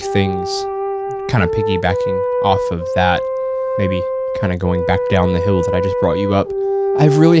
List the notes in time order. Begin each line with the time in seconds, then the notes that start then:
0.00 G4
1.38 A4
1.83 B4
2.77 C5
4.61 B4
6.44 G4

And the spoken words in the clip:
things, kind of piggybacking off of that, maybe kind of going back down the hill that I just brought you up, I've really